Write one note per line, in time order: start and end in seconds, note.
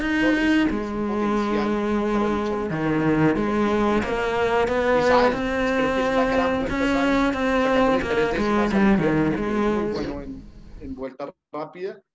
0.00 0.67 D#4
0.70 2.70 G#3
2.70 3.35 D#3
3.35 4.02 G#3
4.03 4.67 A#3
4.67 5.32 B3
5.32 6.65 C4
6.70 7.33 C#4
7.33 8.00 C4
8.01 8.35 A#3
8.37 8.70 G#3
8.71 8.98 G3
8.98 9.32 D#3
9.36 10.02 G#3